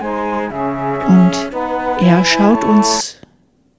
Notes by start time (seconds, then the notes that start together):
0.00 G#3 D#4 C5 G#5
0.49 C#3 C#4 G#4 E5
1.03 C#4
1.50 B3 D#4 B4 F#5
2.00 E4 G#5
2.50 A3 C#5 A5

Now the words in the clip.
Und er schaut uns